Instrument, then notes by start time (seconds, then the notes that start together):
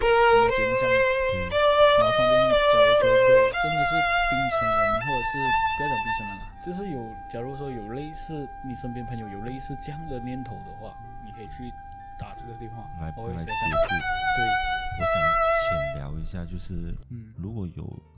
violin
0.01 A#4
0.49 C5
1.51 D5
2.01 D#5
2.51 D5
3.01 C5
3.53 F5
4.51 E5
5.00 A5
6.49 G5
13.49 A5
13.72 E5
13.88 G5
14.00 F#5
14.99 E5